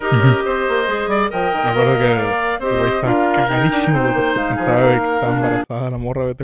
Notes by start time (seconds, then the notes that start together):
0.00 D#4 G4 A#4 D#5
0.17 C#4
0.45 C4 C5
0.68 A#3
0.86 G#3 G#4
1.07 G3 D5
1.29 F3 A#4 D#5 G5
1.52 D#3
1.74 A#3 F5
2.17 D5
2.59 C4 G4 C5 D#5
3.03 D4 F4 A#4 F5
3.48 D#4 G5
3.71 D4
3.92 C4 C5
4.13 A#3
4.34 G#3 F5
4.55 F3 G#4
4.76 A#3 A#4
5.22 A#2 D4
5.41 G#4